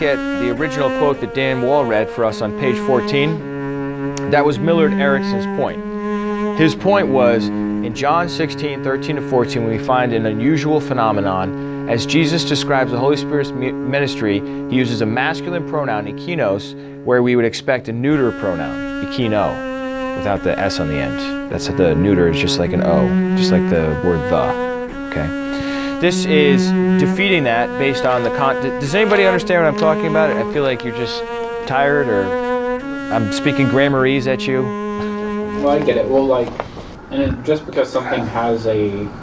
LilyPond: \new Staff \with { instrumentName = "cello" } { \time 4/4 \tempo 4 = 53 cis'8 c'8 ais4 gis4 cis4 | g4 gis4 gis,4 cis4~ | cis1~ | cis1 |
cis'4 c'4 cis'4 cis4 | fis4 b4 cis'4 fis4 | b4. ais8 gis4 ais4 | b4 cis'4 gis2 | }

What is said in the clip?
at the original quote that Dan Wall read for us on page 14, that was Millard Erickson's point. His point was in John 16, 13 to 14, we find an unusual phenomenon. As Jesus describes the Holy Spirit's ministry, he uses a masculine pronoun, ikinos, where we would expect a neuter pronoun, ikino, without the S on the end. That's the neuter is just like an O, just like the word the. Okay. This is defeating that based on the con. Does anybody understand what I'm talking about? I feel like you're just tired or I'm speaking grammarese at you. Well, I get it. Well, like, and it, just because something has a,